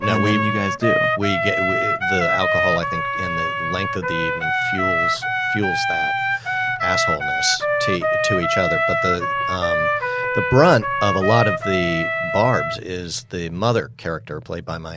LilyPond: \new Staff \with { instrumentName = "trumpet" } { \time 4/4 \tempo 4 = 150 cis''2 dis''4 e''4~ | e''4 fis''8 e''8 dis''4 cis''4~ | cis''2 b'4 fis''4 | e''4 fis''4 g''2 |
fis''4 e''4 fis''4 d''4 | dis''4 e''2 cis''4 | d''4 b'2 cis''4 | dis''4 e''2. | }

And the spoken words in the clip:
No, and we you guys do. we get we, the alcohol. I think, and the length of the evening fuels fuels that assholeness to to each other. But the um, the brunt of a lot of the barbs is the mother character played by my